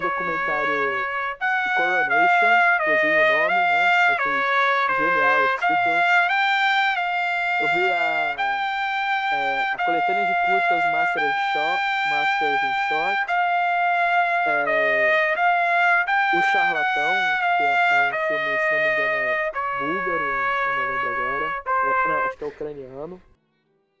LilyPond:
\new Staff \with { instrumentName = "trumpet" } { \time 4/4 \tempo 4 = 86 cis''2 fis''4 f''4 | dis''4 f''4 cis''4 c''4 | f''4 g''4 f''2 | g''2 f''2 |
g''2. f''4~ | f''4 dis''4 f''4 g''4 | fis''4 f''4 dis''2 | cis''2. c''4 | }